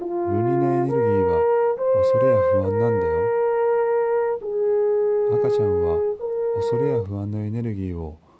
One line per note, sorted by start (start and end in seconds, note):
0.00 0.88 F4
0.89 1.77 A#4
1.77 2.63 C5
2.63 4.40 A#4
4.41 6.18 G#4
6.19 7.06 A#4